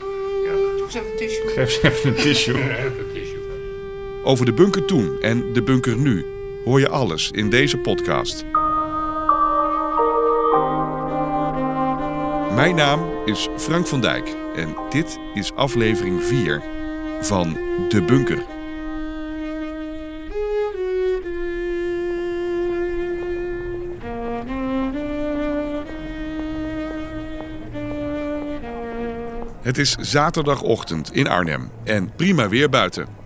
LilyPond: \new Staff \with { instrumentName = "viola" } { \time 4/4 \tempo 4 = 65 g'4 a'2 g'4~ | g'1 | f'4 dis'2. | d'8 c'8 d'4 dis'2~ |
dis'4 f'4 dis'4 f'4 | dis'2 gis'8 fis'8 f'4~ | f'2 ais8 c'8 d'4 | dis'2 d'4 ais4 | }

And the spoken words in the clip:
Ja. Doe eens even een tissue. Geef ze even een tissue. Even een tissue. Over de bunker toen en de bunker nu hoor je alles in deze podcast. Mijn naam is Frank van Dijk en dit is aflevering 4 van De Bunker. Het is zaterdagochtend in Arnhem en prima weer buiten.